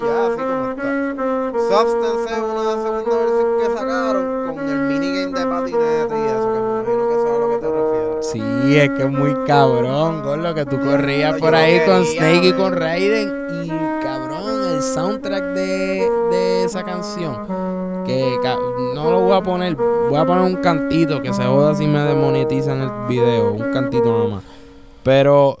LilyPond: \new Staff \with { instrumentName = "bassoon" } { \time 4/4 \tempo 4 = 79 ais8 c'8 cis'8 c'8 ais4 a4 | ais4 c'4 cis'4 c'8 ais8 | a4 ais4 dis4 cis'4 | c'8 ais8 gis4 cis'4 ais4 |
c'4 cis'4 dis'4 c'4 | cis'4 ais4 gis4 fis4 | b4 ais8 gis8 ais8 c'8 cis'4 | g4 dis4 gis8 ais8 cis'8 ais8 | }